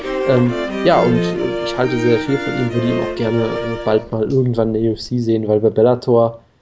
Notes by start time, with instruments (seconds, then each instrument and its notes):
0.00 cello C4, viola D#4, violin G4 C5
0.22 cello A#3, viola D4
0.45 cello A3, viola C4, violin F4 D5
0.67 cello G3, violin G4 D#5
0.90 cello F3, viola F4, violin A4 F5
1.14 violin D#5
1.35 cello A#3, violin A#4 D5
1.81 viola D#4, cello D#4, violin G5
2.25 cello D4, viola F4, violin F5
2.70 cello A3, violin C5 D#5
3.16 cello A#3, violin A#4 D5